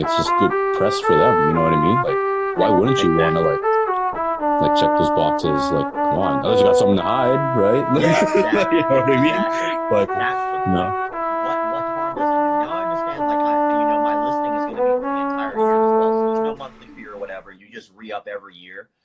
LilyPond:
\new Staff \with { instrumentName = "trombone" } { \time 4/4 \tempo 4 = 116 e'8 f'8 g'4 a'4 f'4 | g'4 d'8 g'4. a'8 fis'8 | e'8 d'2 cis'4 d'8 | cis'8 b4 e'2 dis'8~ |
dis'8 e'2. fis'8~ | fis'4. e'2 d'8~ | d'8 e'4 d'2~ d'8~ | d'8 b8 cis'4 a2 | }